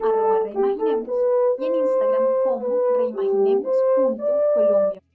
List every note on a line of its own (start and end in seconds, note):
0.00 0.51 A4
0.54 0.78 G4
0.78 1.05 A4
1.07 1.58 B4
1.58 2.60 C5
2.60 3.12 B4
3.14 3.63 G4
3.63 4.15 C5
4.18 4.95 D5